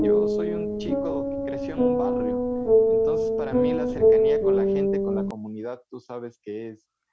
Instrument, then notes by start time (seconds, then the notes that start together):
tuba
0.00 G#3
0.87 C#4
1.77 B3
2.65 A3
3.52 B3
3.99 A3
4.41 G3